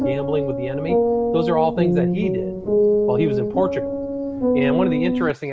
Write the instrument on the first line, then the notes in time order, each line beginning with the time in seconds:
tuba
0.00 C#4
0.88 A#3
1.76 F3
2.20 F#3
2.66 G#3
3.54 C#4
4.41 B3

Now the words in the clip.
gambling with the enemy, those are all things that he did while he was in Portugal. And one of the interesting